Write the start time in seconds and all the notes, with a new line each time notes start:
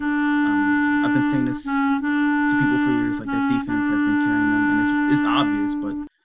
0.00 D4
1.63 C#4
2.00 D4
3.23 C#4
3.65 D4